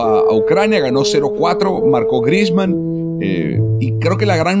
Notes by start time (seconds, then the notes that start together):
0.01 A3
0.87 G#3
1.76 A3
2.64 E3
3.53 A2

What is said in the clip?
a, Ucrania, ganó 0-4, marcó Griezmann. Eh, y creo que la gran